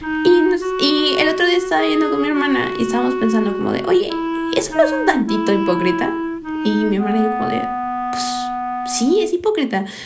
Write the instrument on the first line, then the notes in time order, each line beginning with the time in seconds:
clarinet
0.01 D#4
0.58 F#4
1.74 G#4
2.31 F#4
4.06 E4
4.69 D#4
5.25 E4
6.41 D#4
6.96 B3